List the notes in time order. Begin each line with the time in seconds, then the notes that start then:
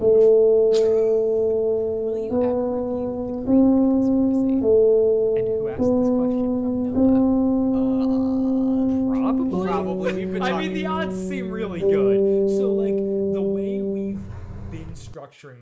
0.00 A3
2.30 B3
3.46 C4
4.61 A3
5.78 B3
6.94 C4
9.50 F#3
11.80 G3